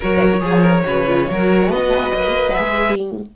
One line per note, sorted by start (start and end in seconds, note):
0.00 0.41 F#3
0.00 0.40 F#4
0.00 0.42 A#4
0.00 1.71 C#5
0.40 0.83 F3
0.40 0.82 G#4
0.40 0.61 G#4
0.61 0.83 A#4
0.84 1.29 C#3
0.84 1.05 F#4
0.84 1.29 B4
1.07 1.27 F4
1.27 1.69 F#3
1.27 2.54 F#4
1.27 1.70 A#4
1.69 2.11 B3
1.69 2.96 B4
1.69 2.53 D#5
2.13 2.56 A#3
2.53 2.96 G#3
2.53 2.96 G#4
2.53 2.96 E5